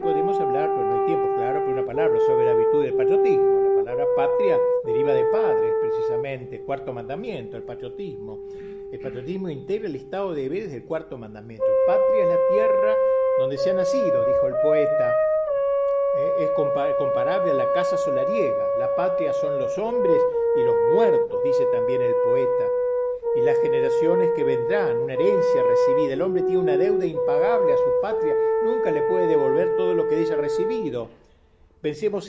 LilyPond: \new Staff \with { instrumentName = "horn" } { \time 4/4 \tempo 4 = 62 g'2 a'4 g'4 | b'4 a'4. g'4.~ | g'1 | c''2 cis''4 dis''4 |
cis''1~ | cis''8 b'8 ais'4 b'2 | ais'2 b'4 fis'4 | b'4 a'2. | }